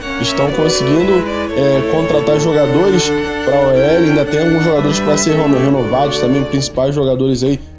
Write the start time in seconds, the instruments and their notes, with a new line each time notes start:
0.00 cello A#3, viola C#4, violin C#5 F#5
0.27 violin E5
0.47 cello B3, viola F#4, violin B4 D5
0.78 cello A3
0.99 cello G#3, viola E4, violin E5
1.26 violin D5
1.47 cello A3, violin A4 C#5
2.00 cello A2
2.48 cello D3, viola D4, violin F#5
3.27 cello D4
3.74 cello C#4, viola E4, violin G5
4.23 cello D4, viola D4, violin F#5
4.74 cello G3, violin B4 E5
5.25 cello A3, viola C#4, violin A4
5.49 violin G4
5.72 cello D3, viola A3, violin F#4 D5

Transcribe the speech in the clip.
Estão conseguindo é, contratar jogadores para OL, ainda tem alguns jogadores para ser renovados também, principais jogadores aí